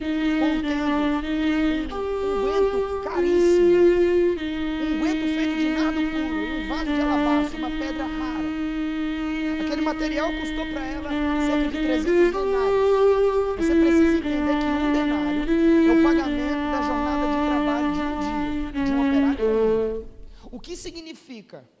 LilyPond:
\new Staff \with { instrumentName = "viola" } { \time 4/4 \tempo 4 = 96 dis'4 d'4 dis'4 g'4~ | g'4 f'2 dis'4~ | dis'2. d'4 | dis'1~ |
dis'4.~ dis'16 d'4 dis'8 f'8 g'16~ | g'4.~ g'16 e'4 d'4~ d'16~ | d'8. e'4~ e'16 d'2~ | d'2 cis'4 a4 | }